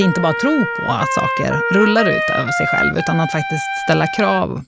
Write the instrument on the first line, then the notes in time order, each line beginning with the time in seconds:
trumpet
0.00 A#4
0.98 C5
1.49 A#4
1.96 D#5
2.45 F5
2.96 G5